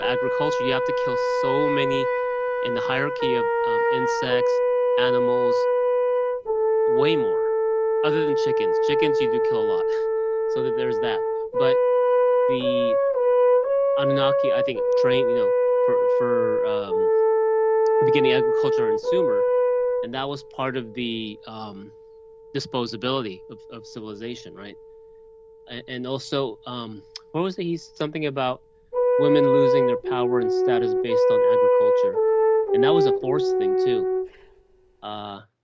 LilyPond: \new Staff \with { instrumentName = "horn" } { \time 4/4 \tempo 4 = 56 b'2. ais'4 | b'2 a'2~ | a'2~ a'8. b'4 cis''16~ | cis''16 b'8 cis''4 b'2 a'16~ |
a'4.~ a'16 b'4 a'4~ a'16~ | a'1~ | a'2. b'4 | fis'4 b'4 a'8 g'8 fis'4 | }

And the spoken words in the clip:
Agriculture, you have to kill so many in the hierarchy of um, insects, animals, way more other than chickens. Chickens you do kill a lot, so that there's that. But the Anunnaki, I think, train you know for for um, beginning agriculture and Sumer, and that was part of the um, disposability of, of civilization, right? And, and also, um, what was it? He's something about women losing their power and status based on agriculture, and that was a forced thing too. Uh,